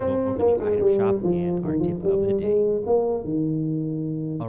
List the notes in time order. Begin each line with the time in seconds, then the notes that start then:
0.00 C4
0.38 A#3
0.59 G#3
0.80 G3
1.23 F3
1.63 D#3
1.79 F3
2.03 G3
2.41 G#3
2.86 A#3
3.24 D#3